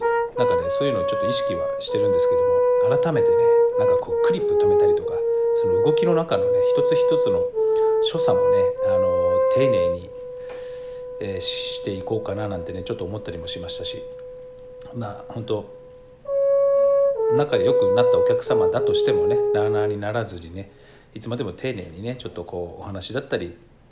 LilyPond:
\new Staff \with { instrumentName = "horn" } { \time 4/4 \tempo 4 = 96 ais'8 b'8 cis''2 b'4~ | b'4 ais'4 b'8 ais'8 gis'4 | ais'2 b'2 | a'4 b'4 c''2 |
b'1~ | b'1~ | b'2 cis''4. a'8 | b'4. a'8 gis'2 | }